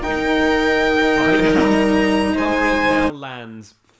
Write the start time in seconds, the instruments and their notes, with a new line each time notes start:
0.00 bassoon D#4, cello D#4, viola A#4, violin G5
1.59 bassoon G3, violin A#5
2.34 bassoon G#3, viola C5, violin G#5